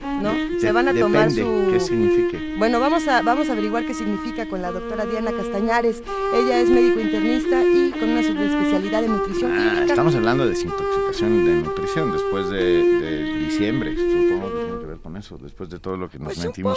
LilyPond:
\new Staff \with { instrumentName = "viola" } { \time 4/4 \tempo 4 = 129 cis'8 dis'8 f'2 fis'4 | f'4 dis'2.~ | dis'2 ais2~ | ais4 g'4 f'4 dis'4 |
f'4 dis'4 d'4 dis'8 g'8 | f'2. g'4 | f'4 g'2 f'4 | dis'2 f'4 ais4 | }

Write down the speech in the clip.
¿No? De- Se van a tomar depende su... qué signifique. Bueno, vamos a, vamos a averiguar qué significa con la doctora Diana Castañares. Ella es médico internista y con una subespecialidad en nutrición Ah, clínica. estamos hablando de desintoxicación de nutrición después de, de diciembre. Supongo que tiene que ver con eso, después de todo lo que nos Pues metimos